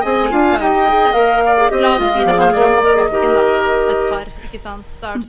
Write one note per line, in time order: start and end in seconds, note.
0.00 0.31 C4
0.00 0.29 G#4
0.00 0.28 D#5
0.00 0.60 G#5
0.29 0.58 D4
0.29 0.57 F4
0.29 0.59 F5
0.58 1.13 D#4
0.58 0.88 G4
0.58 1.44 D#5
0.58 1.12 G5
0.88 1.14 G#4
1.12 1.69 A#3
1.12 1.56 A#4
1.12 1.69 F5
1.45 1.71 D5
1.56 1.69 G#4
1.69 1.99 C4
1.69 1.97 G4
1.69 1.97 D#5
1.69 2.26 D#5
1.97 2.24 G#3
1.97 2.11 F4
1.97 2.82 F5
2.15 2.29 G4
2.24 2.52 F3
2.24 2.81 G#4
2.24 2.40 D5
2.40 2.52 C5
2.52 3.10 A#3
2.52 3.08 D5
2.81 2.95 A#4
2.81 4.22 D#5
2.95 3.09 G#4
3.10 4.22 D#3
3.10 4.23 G4
3.10 4.24 A#4